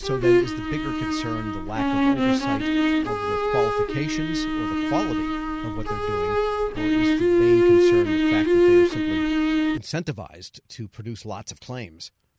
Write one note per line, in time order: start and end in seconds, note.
0.02 0.22 G4
0.22 0.43 F4
0.43 1.74 D#4
1.75 2.16 C#4
2.16 2.38 C4
2.39 2.60 C#4
2.60 3.03 D#4
3.05 3.89 G#4
3.89 5.84 D#4
5.85 6.72 G#4
6.76 7.19 D#4
7.19 8.05 F4
8.05 8.45 D#4
8.45 8.89 F4
8.91 9.77 D#4